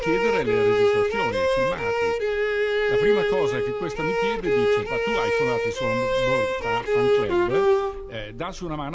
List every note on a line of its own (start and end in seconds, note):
0.00 0.44 A#4
0.45 1.10 G#4
1.10 1.31 A#4
1.31 1.75 C5
1.77 2.19 A#4
2.19 3.95 G#4
3.95 4.39 A#4
4.44 4.85 G#4
4.85 5.73 A#4
5.75 6.60 C5
6.60 6.82 A#4
6.85 7.29 G#4
7.29 7.49 F4
7.49 7.94 G4